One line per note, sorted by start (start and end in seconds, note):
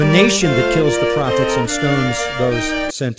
0.00 0.42 G3
0.00 0.40 G4
0.00 0.39 A#4
0.00 0.39 D5
0.41 0.84 A3
0.41 1.25 F4
0.41 0.83 C5
0.41 0.82 F5
0.82 1.25 A#3
0.82 1.24 A#4
0.82 1.24 D5
1.24 1.65 C4
1.24 1.66 A4
1.24 1.46 C5
1.24 1.65 D#5
1.48 1.67 A#4
1.65 2.06 D4
1.65 2.91 A#4
1.65 2.51 D5
1.65 2.50 F5
2.08 2.48 A#3
2.48 2.89 D#4
2.48 2.71 D#5
2.48 2.91 G5
2.71 2.91 D5